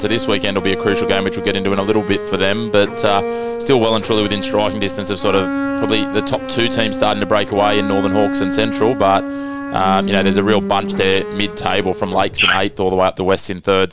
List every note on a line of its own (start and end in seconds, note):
0.00 0.57 C4
0.57 1.72 A#3
1.72 2.87 G#3
2.87 4.03 A#3
4.04 5.18 C4
5.18 6.34 C#4
6.34 7.49 C4
7.50 9.80 C#4
9.80 10.95 G3
10.97 12.12 G#3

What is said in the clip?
So this weekend will be a crucial game, which we'll get into in a little bit for them, but uh, still well and truly within striking distance of sort of probably the top two teams starting to break away in Northern Hawks and Central. But, um, you know, there's a real bunch there mid table from Lakes in eighth all the way up to West in third.